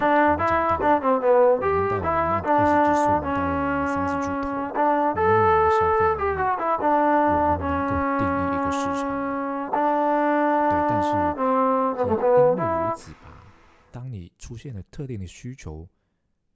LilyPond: \new Staff \with { instrumentName = "trombone" } { \time 4/4 \tempo 4 = 148 d'4 e'4 d'8 c'8 b4 | g'4 e'4 d'2 | cis'2.~ cis'8. d'16~ | d'8. a'2~ a'8 g'8 fis'16~ |
fis'16 e'8 d'2 cis'4~ cis'16~ | cis'1 | d'1 | c'4. b16 a16 b4 e'4 | }